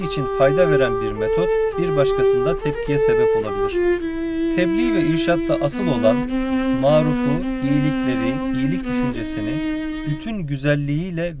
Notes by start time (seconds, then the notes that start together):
0.00 G4
1.16 A4
1.72 G4
2.61 A4
2.74 A#4
2.86 A4
3.45 G4
3.72 F4
4.00 E4
5.71 B3
6.28 C4
6.88 B3
7.41 C4
8.84 B3
9.15 D#4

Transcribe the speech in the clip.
için fayda veren bir metot, bir başkasında tepkiye sebep olabilir. Tebliğ ve irşatta asıl olan, marufu, iyilikleri, iyilik düşüncesini, bütün güzelliğiyle